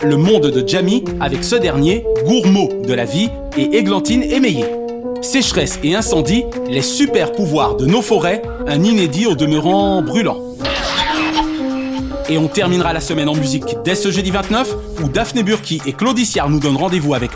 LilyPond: \new Staff \with { instrumentName = "tuba" } { \time 4/4 \tempo 4 = 119 ais8 a8 g4 f4 ais4 | a4 g4 cis'4 d'4~ | d'4 ais4 b4 fis4 | ais4 b4 ais4 gis4 |
ais4 b4. cis'8 dis'4 | b4 cis'4 dis'4 c'4 | cis'4 cis4 cis'8 c'8 ais8 gis8 | fis4 gis4 cis2 | }